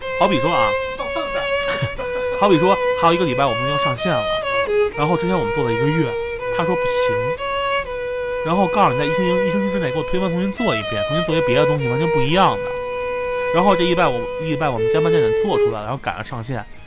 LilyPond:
\new Staff \with { instrumentName = "violin" } { \time 4/4 \tempo 4 = 122 c''2 cis''2 | b'2. cis''4 | dis''4 cis''8 gis'8 ais'2~ | ais'4 b'2 cis''4 |
b'1~ | b'4. e''8 dis''4 b'4 | ais'4 b'2.~ | b'2 a'4. gis'8 | }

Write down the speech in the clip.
好比说啊， 棒棒的，好比说还有一个礼拜我们就要上线了，嗯然后之前我们做了一个月，他说不行，然后告诉你在一星期一星期之内给我推翻重新做一遍，重新做一别的东西完全不一样的。然后这一拜我一礼拜我们加班加点做出来了，然后赶上上线，